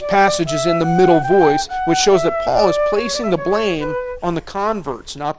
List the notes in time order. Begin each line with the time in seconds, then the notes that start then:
0.00 D5
0.45 E5
0.82 F#5
1.23 G5
1.68 F#5
2.10 E5
2.53 D5
2.94 C#5
3.14 D5
3.23 E5
3.36 C#5
3.79 B4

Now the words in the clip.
passage is in the middle voice, which shows that Paul is placing the blame on the converts, not